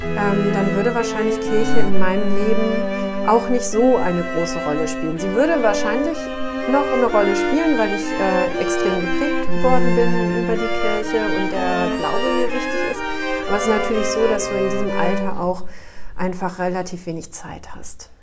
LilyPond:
<<
  \new Staff \with { instrumentName = "violin" } { \time 4/4 \tempo 4 = 125 e''2. fis''4 | d''2.~ d''8. e''16~ | e''2~ e''8. d''4~ d''16~ | d''8. dis''2 f''4 g''16~ |
g''8. a''4 g''2 a''16~ | a''2 f''4 g''4 | a''8. ais''4~ ais''16 gis''4 g''4 | f''4 dis''8 d''8 dis''4 d''4 | }
  \new Staff \with { instrumentName = "violin" } { \time 4/4 gis'2 a'2 | g'1~ | g'1~ | g'4.~ g'16 c''4 ais'4~ ais'16~ |
ais'8. c''4 d''4 c''4~ c''16~ | c''2 d''4 ais'4 | dis''4 d''4 c''4 ais'8 c''8 | d''4 c''8 b'8 c''4 b'4 | }
  \new Staff \with { instrumentName = "viola" } { \time 4/4 b2 c'2 | b2.~ b8. c'16~ | c'2~ c'8. d'4~ d'16~ | d'8. c'4 g'4 f'4 dis'16~ |
dis'4.~ dis'16 f'4 e'4 f'16~ | f'2. dis'4 | c'4 g'8 f'8 dis'8 f'8 g'4~ | g'1 | }
  \new Staff \with { instrumentName = "cello" } { \time 4/4 e2 a4 d4 | g2.~ g8. c'16~ | c'2~ c'8. b4~ b16~ | b8. c'2 d'4 dis'16~ |
dis'8. c'4 ais4 c'4 f16~ | f2 ais4 dis'4 | a4 ais4 c'8 d'8 dis'4 | b4 c'4 c4 g4 | }
>>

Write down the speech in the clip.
Ähm, dann würde wahrscheinlich Kirche in meinem Leben auch nicht so eine große Rolle spielen. Sie würde wahrscheinlich noch eine Rolle spielen, weil ich äh, extrem geprägt worden bin über die Kirche und der Glaube mir wichtig ist. Aber es ist natürlich so, dass du in diesem Alter auch einfach relativ wenig Zeit hast.